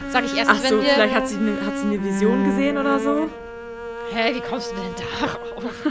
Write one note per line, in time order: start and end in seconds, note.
0.00 0.65 C#4
0.66 1.31 C4
1.31 1.96 C#4
1.97 2.62 G3
2.62 3.27 A3
3.27 5.85 A#3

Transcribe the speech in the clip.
Sage ich erst, Ach wenn so, wir. vielleicht hat sie, eine, hat sie eine Vision gesehen oder so. Hä, wie kommst du denn darauf?